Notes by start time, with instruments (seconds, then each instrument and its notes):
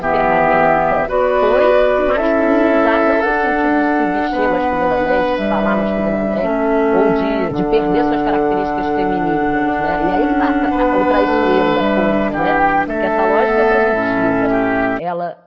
0.00 bassoon E3, clarinet B3, oboe G4, flute E5
1.08 bassoon B3, clarinet F#4, oboe B4, flute D5
2.15 bassoon C#4, clarinet E4, oboe A4, flute E5
3.21 clarinet D4, bassoon D4, flute F#5
4.31 bassoon B3, oboe B4
5.37 bassoon G3, flute E5
6.42 bassoon A3, clarinet C#4, oboe A4
7.51 bassoon D3, clarinet D4, flute F#5
9.65 bassoon D4
10.18 bassoon C#4
10.70 bassoon B3, oboe B4
11.25 bassoon A3
11.77 bassoon G3, flute E5
12.32 bassoon E3, oboe G4, flute F#5
12.56 flute G5
12.86 bassoon A3, oboe A4, flute E5
13.42 clarinet B3
13.91 bassoon A2, clarinet C#4
14.49 oboe G4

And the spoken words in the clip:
ferramenta foi se masculinizar, não no sentido de se vestir masculinamente, se falar masculinamente, ou de, de perder suas características femininas, né? E aí que está o traiçoeiro da coisa, né? Que essa lógica produtiva, ela